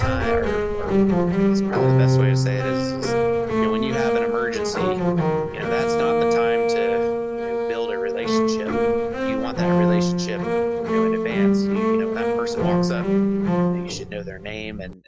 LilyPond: \new Staff \with { instrumentName = "double bass" } { \time 4/4 \tempo 4 = 138 c'8 ais8 gis4 g8 f8 g4 | c2 c'4 ais4 | a4 ais4. gis8 fis8 f8 | dis4 ais2.~ |
ais2. a4 | ais4 c'4 f2 | ais4 a4 g4 a4 | ais4 f4 g4 f4 | }